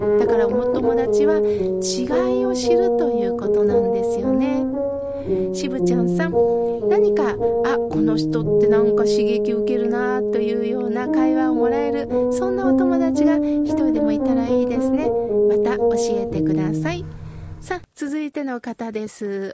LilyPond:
\new Staff \with { instrumentName = "tuba" } { \time 4/4 \tempo 4 = 114 gis8 ais8 b8 ais8 gis4 fis4 | b4 ais4. gis8 ais4 | c'4 cis'4 fis4 f4 | ais4 gis4 ais4 dis4 |
gis1~ | gis4 dis'4 ais4 b4 | c'4 d'4 dis'8 d'8 c'8 b8 | c'8 ais8 gis4 ais4 dis4 | }